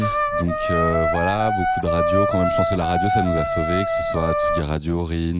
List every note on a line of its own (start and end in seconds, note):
0.00 0.44 D5
0.46 0.92 D#5
0.92 1.13 E5
1.13 1.37 G#5
1.37 1.83 F#5
1.84 2.30 D5
2.30 2.76 E5
2.79 3.24 F#5
3.24 4.14 E5
4.14 4.60 D5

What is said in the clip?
Donc euh, voilà, beaucoup de radio. Quand même, je pense que la radio, ça nous a sauvés, que ce soit Tsugi Radio, Rins.